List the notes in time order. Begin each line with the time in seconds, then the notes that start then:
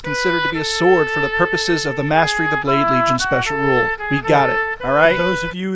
0.04 B4
0.53 A4
2.13 G#4
2.65 E4
3.18 F#4
3.45 A4
3.98 G#4
4.23 A4
4.80 B4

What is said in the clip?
considered to be a sword for the purposes of the Mastery of the Blade Legion special rule. We got it. All right. Those of you